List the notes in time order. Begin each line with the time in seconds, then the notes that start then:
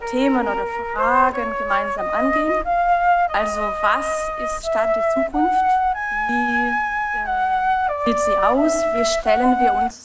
0.01 A#4
0.97 C5
1.32 C#5
1.97 D#5
2.64 F5
3.28 D#5
4.63 E5
5.31 F#5
5.93 G#5
7.25 F#5
7.88 D5
8.56 E5
9.22 F#5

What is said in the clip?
Themen oder Fragen gemeinsam angehen. Also was ist Stadt der Zukunft? Wie äh, sieht sie aus? Wie stellen wir uns